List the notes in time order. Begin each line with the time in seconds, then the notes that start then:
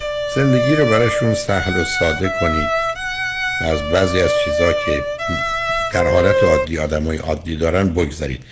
0.00 D5
1.48 F#5
2.23 E5
2.95 F#5
3.70 D5
5.18 E5
5.92 C5